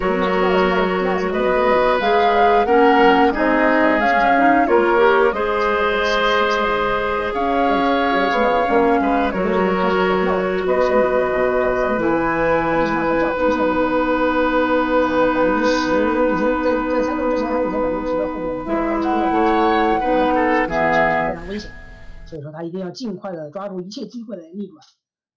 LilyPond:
<<
  \new Staff \with { instrumentName = "flute" } { \time 4/4 \tempo 4 = 90 cis''2 dis''4 f''4 | fis''4 dis''4 f''4 cis''4 | dis''2. f''4~ | f''2 cis''2 |
dis''2 gis''2 | fis''1~ | fis''1 | e''8 fis''2~ fis''8 e''4 | }
  \new Staff \with { instrumentName = "oboe" } { \time 4/4 ais'2 b'2 | ais'4 gis'2 ais'4 | c''2. cis''4~ | cis''4. b'8 ais'2 |
b'1~ | b'1~ | b'1~ | b'4 cis''4 b'8 a'8 gis'4 | }
  \new Staff \with { instrumentName = "clarinet" } { \time 4/4 fis'2. gis'4 | cis'4 dis'4 cis'8 dis'8 f'8 g'8 | gis'1~ | gis'4 cis'4 fis'2~ |
fis'2 e'2 | dis'1~ | dis'1 | e'2 dis'4 b4 | }
  \new Staff \with { instrumentName = "bassoon" } { \time 4/4 fis2 b4 gis4 | ais4 c'4 cis'4 ais4 | gis2. cis'4~ | cis'8 b8 ais8 gis8 fis2 |
b4 b,4 e2 | b1~ | b1 | gis4 a4 b4 e4 | }
>>